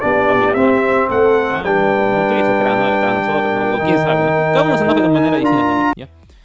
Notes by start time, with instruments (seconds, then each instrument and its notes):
0.00 tuba B3, trombone D4, horn G4, trumpet D5
0.53 tuba C4, trombone C4, trumpet E5
1.09 tuba A3, horn A4, trumpet F#5
1.63 tuba G3, trombone D4, horn B4, trumpet G5
3.25 horn A#4
3.78 tuba D#3, trombone D#4
4.86 tuba D#4
5.14 trumpet G#5
5.40 tuba D4, trombone F4, trumpet A#5